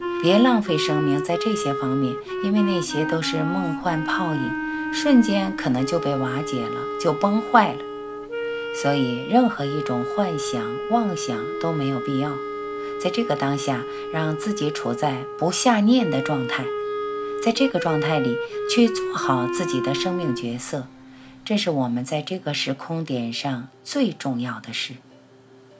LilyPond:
\new Staff \with { instrumentName = "clarinet" } { \time 4/4 \tempo 4 = 94 f'4 fis'4 gis'4. fis'8 | f'8 dis'8 cis'4 dis'2~ | dis'4 gis'2.~ | gis'4 ais'2 gis'4~ |
gis'1~ | gis'1~ | gis'4 ais'4 gis'4. ais'16 b'16 | ais'4 gis'8 fis'8 f'2 | }